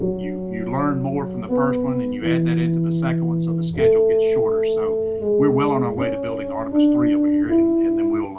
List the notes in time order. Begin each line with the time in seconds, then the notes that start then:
0.00 F#3
1.49 B3
2.22 E3
3.77 A3
5.20 G#3
5.97 C#4
6.72 D4
7.49 E4